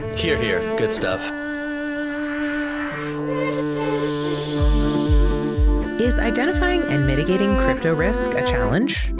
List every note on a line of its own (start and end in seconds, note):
0.00 0.97 A3
0.99 2.91 D4
2.91 5.82 D3
5.84 7.28 D4
7.28 7.77 C4
7.79 8.73 B3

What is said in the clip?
Here, here. Good stuff. Is identifying and mitigating crypto risk a challenge?